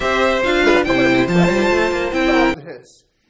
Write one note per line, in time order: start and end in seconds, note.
0.00 0.42 C4
0.00 0.41 G4
0.00 0.63 C5
0.00 0.42 E5
0.43 0.86 D4
0.43 0.86 F4
0.43 0.84 F5
0.63 0.85 B4
0.84 1.27 C3
0.84 1.28 E4
0.84 2.32 C5
0.84 1.26 G5
1.27 1.48 F3
1.27 2.11 F4
1.27 2.12 A5
1.49 1.70 G3
1.70 1.91 A3
1.91 2.12 A#3
2.11 2.54 C4
2.11 2.54 E4
2.11 2.54 G5
2.32 2.53 A#4